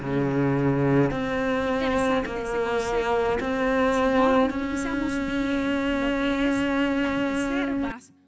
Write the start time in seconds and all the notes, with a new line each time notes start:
0.00 C#3
1.10 C4
2.25 A#3
3.40 C4
4.49 C#4